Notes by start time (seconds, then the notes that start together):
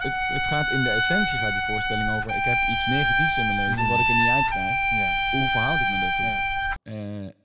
0.00 F#5
2.28 G5
3.77 A5
4.51 G5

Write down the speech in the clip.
Het, het gaat in de essentie gaat die voorstelling over... ik heb iets negatiefs in mijn leven Hmm. wat ik er niet uitkrijg. Ja. Hoe verhoud ik me daartoe? Ja. Eh,